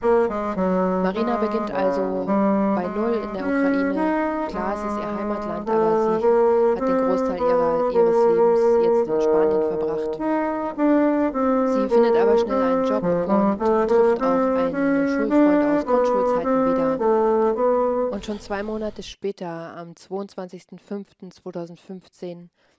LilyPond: \new Staff \with { instrumentName = "bassoon" } { \time 4/4 \tempo 4 = 106 ais8 gis8 fis4 gis4 cis4 | g4 gis4 cis'4 dis'4 | gis2 a4 ais4 | c'4 b4 ais2 |
dis2 dis'4 d'4 | c'4 ais4 c'4 f8 g8 | a8 ais8 c'4 cis'4 d'4 | b4 c'4 a4 b4 | }